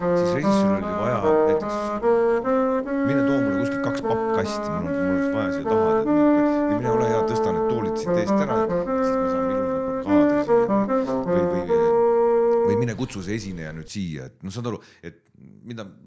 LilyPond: \new Staff \with { instrumentName = "bassoon" } { \time 4/4 \tempo 4 = 149 f4 g4 gis4 dis4 | gis4 ais4 c'4 cis'4~ | cis'2 a4 gis4 | cis'2 a4 d'4~ |
d'4 a2. | f8 g8 a8 f8 c'2~ | c'4 d'4 ais8 g8 c'8 c8 | f4 ais2. | }